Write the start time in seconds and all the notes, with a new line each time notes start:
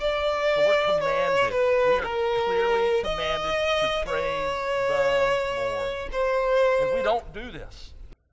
0.00 D5
1.00 C#5
1.51 B4
2.03 A#4
3.04 D#5
4.05 C#5
6.11 C5